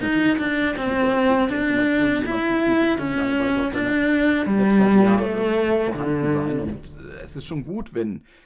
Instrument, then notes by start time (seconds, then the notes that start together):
cello
0.00 D#4
0.38 D4
0.76 C4
1.49 D4
2.26 E4
2.98 C#4
3.73 D4
4.45 G3
5.19 A3
5.93 D3